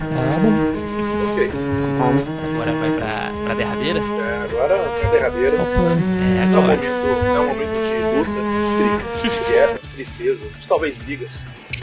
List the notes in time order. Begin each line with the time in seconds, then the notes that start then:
0.00 D#3
0.74 G#3
1.52 C#3
2.25 D#3
3.00 G#3
4.50 A#3
5.25 B3
5.97 F#3
6.74 B3
7.49 A3
8.25 G#3
9.00 A#3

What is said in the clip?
Tá bom. Ok. Então tá, né? Agora vai pra, pra derradeira. É, agora, na derradeira, Qual o plano? É é um agora. momento, é um momento de luta, de triunfo, de guerra, de tristeza, de talvez brigas.